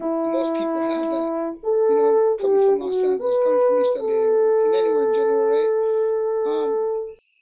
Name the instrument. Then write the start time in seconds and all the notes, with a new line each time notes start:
horn
0.00 E4
1.63 A4
2.39 G4
2.80 F#4
3.19 B4
3.99 A4